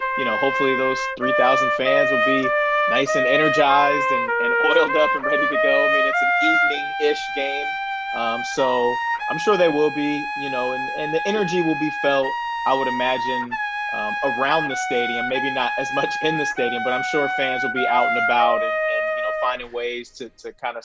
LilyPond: \new Staff \with { instrumentName = "trumpet" } { \time 4/4 \tempo 4 = 98 c''2 d''4 dis''4 | d''4 dis''4 c''4 ais'4 | c''8 d''8 dis''4 f''4 g''4~ | g''2 ais''4 gis''4~ |
gis''1 | ais''2 gis''2 | fis''4 gis''2 fis''4~ | fis''4 f''4 dis''2 | }